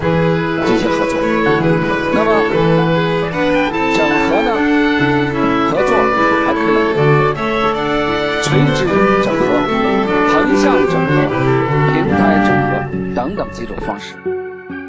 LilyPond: <<
  \new Staff \with { instrumentName = "oboe" } { \time 4/4 \tempo 4 = 149 b'2. cis''4 | b'4~ b'16 cis''4 b'4.~ b'16~ | b'16 fis''8 g''8 a''4. g''8 fis''8.~ | fis''4~ fis''16 e''4 d''4.~ d''16~ |
d''16 cis''4 d''4 e''4 fis''8.~ | fis''2 d''4 e''4~ | e''4 d''4 b'4 c''4 | b'8 a'4. g'2 | }
  \new Staff \with { instrumentName = "violin" } { \time 4/4 gis'4. a'8 b'4. a'8 | gis'8 b'4~ b'16 a'4. gis'8.~ | gis'16 b'4 a'2~ a'8.~ | a'2~ a'16 b'4.~ b'16~ |
b'16 a'2 cis''4 d''8.~ | d''4. c''8 b'2 | a'2 g'4. fis'8 | g'4 fis'4 d'2 | }
  \new Staff \with { instrumentName = "clarinet" } { \time 4/4 e'1~ | e'1~ | e'16 d'4 e'2 d'8.~ | d'4~ d'16 e'4 fis'4 e'8.~ |
e'4~ e'16 fis'4 a'4.~ a'16~ | a'2 g'4 e'8 d'8 | c'4 d'2 c'8 d'8 | e'4 d'8 c'8 ais2 | }
  \new Staff \with { instrumentName = "double bass" } { \time 4/4 e4. fis8 gis4 a4 | e8 gis8. a4 e4.~ e16~ | e16 b4 c'4 cis'4 d'8.~ | d'4~ d'16 cis'4 b8 a8 gis8.~ |
gis16 a4 d4 a4 d'8.~ | d'4 d4 g4 gis4 | a8 g8 fis4 g8 b8 e8 d8 | c4 d4 g2 | }
>>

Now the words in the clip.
进行合作。那么整合呢？合作还可以有垂直整合、横向整合、平台整合等等几种方式。